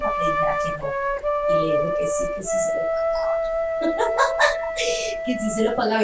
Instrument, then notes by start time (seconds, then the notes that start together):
flute
0.00 D5
0.80 C#5
1.22 D5
2.42 E5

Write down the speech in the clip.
para que dijera que no. Y le dijo que sí, que sí se lo pagaba. que sí se lo pagaba.